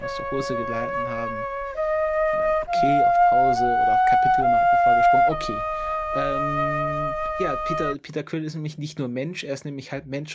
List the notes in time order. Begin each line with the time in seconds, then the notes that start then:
0.00 C#5
1.75 D#5
2.66 F5
3.54 F#5
4.42 F5
5.30 D#5